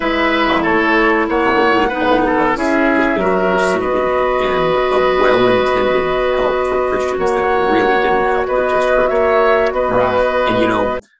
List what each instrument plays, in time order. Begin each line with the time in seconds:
0.00 bassoon G#3, clarinet E4, oboe B4, flute E5
0.62 bassoon A3, oboe A4, flute C#5
1.28 bassoon A#3, oboe C#5, flute F#5
1.88 bassoon B3, clarinet D#4, oboe B4
2.26 oboe A4
2.54 bassoon C#4, clarinet E4, oboe G#4, flute E5
3.16 bassoon F#3, clarinet F#4, oboe A#4
3.79 bassoon B3, oboe B4, flute D#5
7.17 bassoon A#3, oboe C#5, flute F#5
8.47 bassoon B3, oboe B4, flute D#5
9.07 bassoon A#3, oboe C#5, flute E5
9.71 bassoon B3, oboe B4, flute D#5